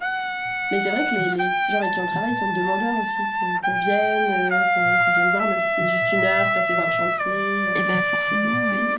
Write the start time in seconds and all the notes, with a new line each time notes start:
0.00 F#5
1.38 G5
1.81 A5
3.62 G5
4.50 F5
5.39 E5
7.18 D5